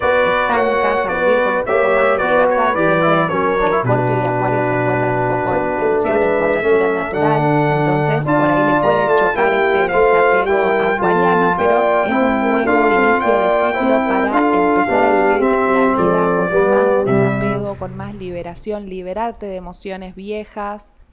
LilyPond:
<<
  \new Staff \with { instrumentName = "trumpet" } { \time 4/4 \tempo 4 = 109 d''4 fis''4 d''4 e''4 | d''8 cis''8 d''4 cis''4 b'4~ | b'2. e''4~ | e''4 fis''2 a''4 |
ais''8 a''8 g''4 f''4 g''4 | a''4 g''2 f''4 | g''2 f''2 | e''4 d''2 e''4 | }
  \new Staff \with { instrumentName = "horn" } { \time 4/4 b'4 cis''4 b'4 cis''4 | b'2 ais'4 fis'4~ | fis'2. b'4 | a'2. d''4~ |
d''4 g'4 c''4 ais'4 | a'4 d''4 c''8 ais'8 a'4 | d''4 c''8 ais'8 a'4 g'4~ | g'4 a'4 g'2 | }
  \new Staff \with { instrumentName = "trombone" } { \time 4/4 fis'2. g'4 | fis'4 g'8 e'8 cis'8 d'16 e'16 d'4~ | d'1 | cis'4 d'2 f'4~ |
f'4 e'4 f'4 e'4 | f'2 e'4 f'4~ | f'4 e'4 f'4 d'4 | c'2 b4 g4 | }
  \new Staff \with { instrumentName = "tuba" } { \time 4/4 b4 ais4 b4 ais4 | b4 e4 fis4 b,4~ | b,2 b8 a8 gis4 | a4 d2 d'4 |
ais8 a8 ais4 a4 g4 | f4 ais4 c'4 d'8 c'8 | ais4 c'4 d'4 b4 | c'4 f4 g4 c4 | }
>>